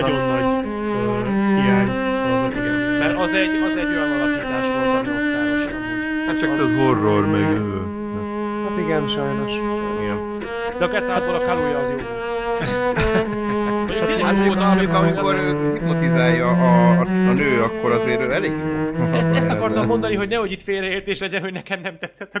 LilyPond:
\new Staff \with { instrumentName = "cello" } { \time 4/4 \tempo 4 = 95 c'4 gis4 g4 c'4 | d'4 dis'4 d'4 c'4 | d'4 dis'2 dis4 | gis1~ |
gis8 ais8 b2 ais4 | b8 a8 gis4 a8 g8 fis8 e8 | d4 e4 f4 fis8 gis8 | a4 dis4 e4 a,4 | }